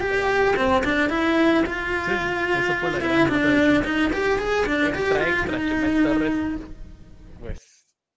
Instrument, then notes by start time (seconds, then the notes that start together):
cello
0.00 G4
0.56 C4
0.84 D4
1.09 E4
1.65 F4
3.00 E4
3.29 D4
3.84 D#4
4.12 G4
4.38 G#4
4.66 D4
4.94 G4
5.19 F4
5.47 D#4